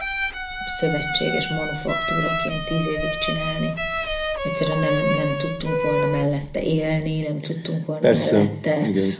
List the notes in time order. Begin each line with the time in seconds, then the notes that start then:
0.00 G5
0.33 F#5
1.88 E5
2.49 D#5
3.76 E5
4.05 D#5
4.36 C#5
5.64 B4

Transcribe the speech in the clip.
szövetséges manufaktúraként tíz évig csinálni egyszerűen nem, nem tudtunk volna mellette élni, nem tudtunk volna Persze, mellette igen.